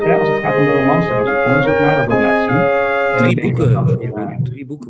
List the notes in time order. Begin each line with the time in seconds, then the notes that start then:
0.00 G3 D#4 A#4 D#5
0.43 G#3 G#4 C5
0.65 A#3 C#5
0.80 C4 D#5
1.06 G#3 C5
1.24 C#4 C#5 F5
1.48 C4
1.63 A#4 G5
1.70 C#4
1.86 A#3
2.08 C4 G#4 D#5 G#5
2.48 C#4 C#5 F5
3.12 C5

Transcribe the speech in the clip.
Hè, als het gaat om romans, daar is ook onderzoek naar dat dat laat zien. Drie boeken, dat, uh, drie boeken.